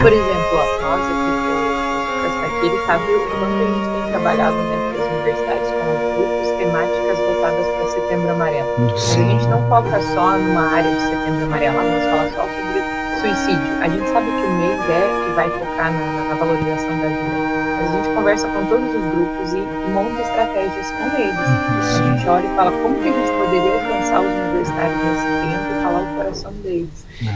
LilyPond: <<
  \new Staff \with { instrumentName = "violin" } { \time 4/4 \tempo 4 = 73 dis''4 f''2. | dis''2 d''2~ | d''1 | g''2 f''4 g''4~ |
g''4 gis''2 g''4~ | g''1~ | g''8 f''8 g''2. | f''2 g''2 | }
  \new Staff \with { instrumentName = "saxophone" } { \time 4/4 c''4 cis''2.~ | cis''4 c''4 ais'2~ | ais'1~ | ais'1~ |
ais'4 c''4 d''4 ais'4~ | ais'1~ | ais'2 d''4 g'4 | c''4 ais'2. | }
  \new Staff \with { instrumentName = "cello" } { \time 4/4 gis'2. ais'4~ | ais'4 f'2.~ | f'1 | dis'2 d'4 dis'4~ |
dis'2 f'4 dis'4~ | dis'1~ | dis'2 d'4 dis'4~ | dis'4 d'4 dis'4 d'4 | }
  \new Staff \with { instrumentName = "double bass" } { \time 4/4 gis4 cis'4. c'8 ais8 gis8 | g4 a4 ais2~ | ais2. ais,4 | dis2 ais4 dis'4 |
cis'4 c'4 ais4 dis'4~ | dis'4 dis2. | dis'4. d'8 c'8 b8 c'8 ais8 | gis4 ais4 dis2 | }
>>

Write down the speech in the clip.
Por exemplo, ó, nós aqui, o, o Lucas está aqui, ele sabe o quanto a gente tem trabalhado dentro das universidades com os grupos temáticas voltadas para Setembro Amarelo. Uhum. Mas a gente não foca só numa área de Setembro Amarelo, ah, vamos falar só sobre suicídio. A gente sabe que o mês é que vai focar na, na, na valorização da vida, mas a gente conversa com todos os grupos e, e monta estratégias com eles. Uhum. A gente olha e fala como que a gente poderia alcançar os universitários nesse tempo e falar o coração deles. Uhum.